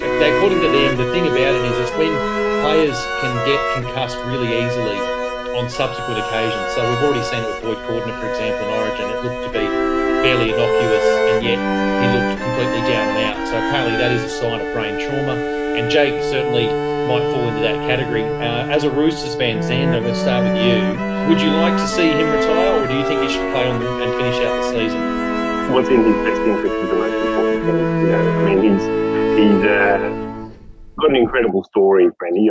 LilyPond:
<<
  \new Staff \with { instrumentName = "violin" } { \time 4/4 \tempo 4 = 63 b'8 cis''8 dis''4 e''4 fis''8 e''8 | dis''2 fis''2 | dis''2 e''4 fis''4 | g''4 a''4 g''4 fis''4~ |
fis''1~ | fis''4 d''4 e''2~ | e''4 dis''4 e''4 b'4 | cis''4 b'4 a'2 | }
  \new Staff \with { instrumentName = "violin" } { \time 4/4 fis'4 b'2 cis''4 | b'2 cis''2 | b'2 g'4 c''4 | b'4 c''4 ais'8 a'4.~ |
a'1~ | a'2 b'4 a'4 | g'8 fis'4. e'2~ | e'1 | }
  \new Staff \with { instrumentName = "viola" } { \time 4/4 dis'8 e'8 fis'4 gis'4 fis'4~ | fis'1~ | fis'2 e'4 a'4 | d'4 dis'4 e'4 d'4~ |
d'1~ | d'2. c'4 | cis'4 b2. | a4. gis8 cis'2 | }
  \new Staff \with { instrumentName = "cello" } { \time 4/4 b,4 b8 ais8 gis4 ais4 | b2 ais2 | b2 c'4 a4 | g4 c'4 cis'4 d'4~ |
d'4 d2.~ | d8 e8 fis4 g4 a4 | ais4 b4 gis2 | a4 e4 a,2 | }
>>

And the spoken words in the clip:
according to them, the thing about it is, it's when players can get concussed really easily on subsequent occasions. So we've already seen it with Boyd Cordner, for example, in Origin. It looked to be barely innocuous, and yet he looked completely down and out. So apparently that is a sign of brain trauma. And Jake certainly might fall into that category. Uh, as a Roosters fan, Xander, I'm going to start with you. Would you like to see him retire, or do you think he should play on them and finish out the season? what's in his best interest is the most important thing. You know, I mean, he's he's uh, got an incredible story, Brendy.